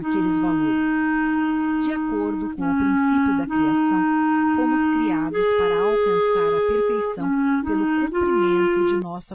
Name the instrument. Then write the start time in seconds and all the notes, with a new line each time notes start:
clarinet
0.00 D#4
2.57 C#4
3.47 D#4
5.30 G#4
7.17 C#4
7.62 D#4
8.11 F4